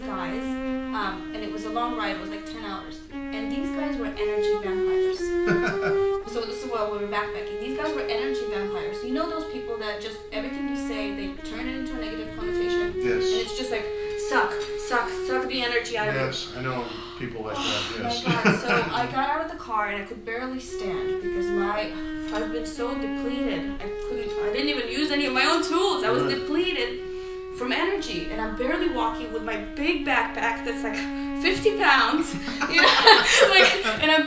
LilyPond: \new Staff \with { instrumentName = "viola" } { \time 4/4 \tempo 4 = 58 c'4 dis'2 cis'4 | gis'8 fis'8 f'8 g'8 gis'2~ | gis'2 cis'4 dis'4 | f'8 fis'8 gis'4. fis'8 f'4~ |
f'1 | fis'8 f'8 dis'4 cis'4 gis'4 | fis'2. dis'4~ | dis'4 cis'2. | }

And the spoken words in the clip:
guys. Um, and it was a long ride. It was like ten hours. And these guys were energy vampires. So this is while we were backpacking. These guys were energy vampires. You know those people that just everything you say, they turn it into a negative connotation, yes and it's just like suck, suck, suck the energy out of you. Yes, I know people like that. Oh Yes. my god! So I got out of the car and I could barely stand because my I've been so depleted. I couldn't. I didn't even use any of my own tools. I was Right. depleted from energy, and I'm barely walking with my big backpack that's like 50 pounds, you know, like, and I'm